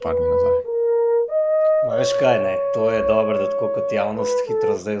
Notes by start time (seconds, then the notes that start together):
0.00 B4
0.64 A#4
1.28 D#5
1.90 C#5
4.15 B4
4.47 A4